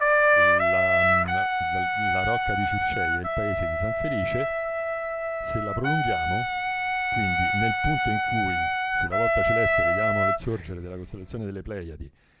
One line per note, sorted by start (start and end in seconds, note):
0.00 0.59 D5
0.59 1.24 E5
1.27 3.23 F#5
3.23 5.83 E5
5.83 9.09 F#5
9.11 10.41 E5